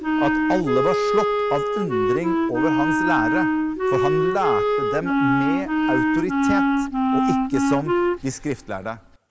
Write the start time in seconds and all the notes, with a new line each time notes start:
0.00 D#4
0.63 G#4
1.87 F#4
2.20 E4
2.51 D#4
3.76 F#4
4.38 G#4
5.01 C#4
5.64 D#4
6.25 C#4
6.90 C4
7.49 C#4
7.84 F4